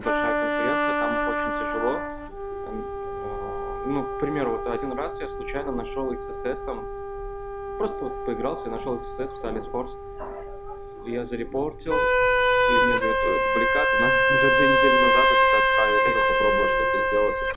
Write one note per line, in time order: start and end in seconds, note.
0.04 2.29 D4
2.29 11.89 G4
11.89 13.00 B4
13.00 17.53 C5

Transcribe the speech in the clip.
большая конкуренция, там очень тяжело. Э, ну, к примеру, вот один раз я случайно нашел XSS, там, просто вот поигрался и нашел XSS в Salesforce. Я зарепортил, и мне говорят, ой, дубликат, у нас уже две недели назад это отправили. Попробовать что-то сделать, это